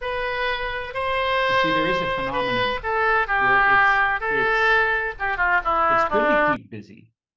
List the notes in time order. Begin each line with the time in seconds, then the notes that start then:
0.01 B4
0.94 C5
2.32 B4
2.83 A4
3.27 G4
4.20 A4
5.19 G4
5.37 F4
5.64 E4
6.09 D4